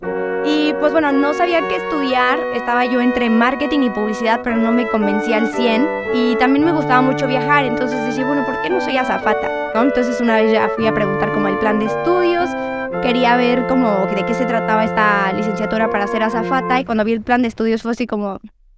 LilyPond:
<<
  \new Staff \with { instrumentName = "trumpet" } { \time 4/4 \tempo 4 = 114 fis'2 cis''2 | dis''1~ | dis''8 e''4 fis''4 e''4.~ | e''8 fis''2~ fis''8 g''8 a''8~ |
a''8 g''4 fis''4 e''4.~ | e''8 d''2 g''4.~ | g''8 f''2.~ f''8~ | f''2 cis''4 c''4 | }
  \new Staff \with { instrumentName = "horn" } { \time 4/4 cis'2 fis'4 ais'4 | b'1~ | b'8 a'2 b'4 a'8~ | a'1~ |
a'8 b'8 cis''8 d''2 cis''8~ | cis''8 a'2 d''4 c''8~ | c''1~ | c''2~ c''8 ais'4 a'8 | }
  \new Staff \with { instrumentName = "trombone" } { \time 4/4 ais2 cis'4 fis'4~ | fis'1~ | fis'8 e'4 d'8 cis'8 d'4 cis'8~ | cis'8 d'2. e'8~ |
e'8 d'8 e'8 fis'8 d'8 b'4 a'8~ | a'8 f'2. e'8~ | e'8 a'2.~ a'8~ | a'2 f'2 | }
  \new Staff \with { instrumentName = "tuba" } { \time 4/4 fis2 ais4 fis4 | b1~ | b8 cis'4 d'4 g4 a8~ | a8 d2 d'4 cis'8~ |
cis'8 b4 a4 gis4 a8~ | a8 d4 d'8 c'8 ais4 c'8~ | c'8 f2.~ f8~ | f2 ais4 f4 | }
>>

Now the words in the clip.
Y pues bueno, no sabía qué estudiar, estaba yo entre marketing y publicidad, pero no me convencía al 100 y también me gustaba mucho viajar, entonces decía, bueno, ¿por qué no soy azafata? ¿No? Entonces una vez ya fui a preguntar como el plan de estudios, quería ver como de qué se trataba esta licenciatura para ser azafata y cuando vi el plan de estudios fue así como,